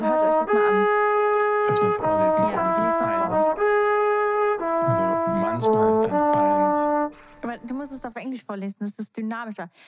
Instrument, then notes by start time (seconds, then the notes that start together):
trombone
0.00 D#4
0.47 G#4
2.01 D#4
2.55 E4
3.30 D#4
3.57 G#4
4.59 E4
5.59 A3
6.09 D4